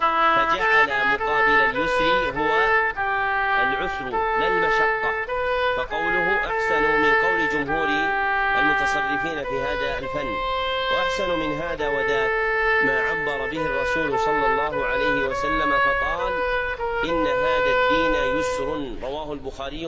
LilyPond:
\new Staff \with { instrumentName = "oboe" } { \time 4/4 \tempo 4 = 102 e'4 a'8 gis'8 a'4 b'4 | a'4 g'2 a'4~ | a'4 b'4 gis'4 a'4~ | a'4 g'2. |
b'4 c''2. | a'2. b'4 | a'4 b'4 cis''4. b'8~ | b'8 ais'8 b'2. | }